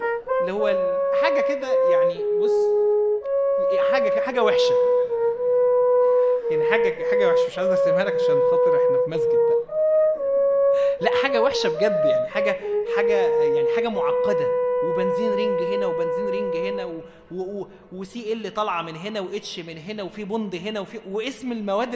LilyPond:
\new Staff \with { instrumentName = "horn" } { \time 4/4 \tempo 4 = 112 ais'8 c''8 cis''2 c''4 | gis'2 cis''2 | b'4. ais'8 b'2 | ais'4 b'4 cis''4 b'4~ |
b'4 ais'4 dis''4 cis''4~ | cis''8 b'8 cis''8 ais'8 dis''4 cis''8 gis'8 | ais'2 b'2~ | b'1 | }